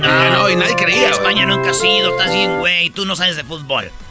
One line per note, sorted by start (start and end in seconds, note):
0.00 0.48 C3
0.00 0.44 G4
0.00 0.90 C5
0.00 0.44 D#5
0.45 0.93 F3
0.45 0.67 G#4
0.45 1.35 D5
0.67 0.89 F4
0.93 1.36 G3
0.93 1.10 D4
0.93 1.37 B4
1.10 1.21 G4
1.23 1.34 F4
1.35 1.77 C3
1.35 1.79 E4
1.35 1.82 G4
1.35 1.79 C5
1.77 2.21 A3
1.77 2.23 F4
1.77 2.25 C5
1.77 2.64 F5
2.24 2.64 B3
2.24 2.64 D4
2.24 2.64 G4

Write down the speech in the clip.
No, Y ganó y nadie creía. España nunca ha sido, estás bien, güey, tú no sabes de fútbol.